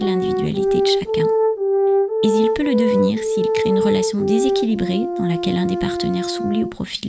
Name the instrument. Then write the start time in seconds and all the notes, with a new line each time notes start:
horn
0.00 F#4
0.52 G4
1.05 A4
1.56 G4
2.08 A4
2.60 B4
3.13 A4
4.15 G4
4.68 F4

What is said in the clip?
de l'individualité de chacun. Et il peut le devenir s'il crée une relation déséquilibrée dans laquelle un des partenaires s'oublie au profit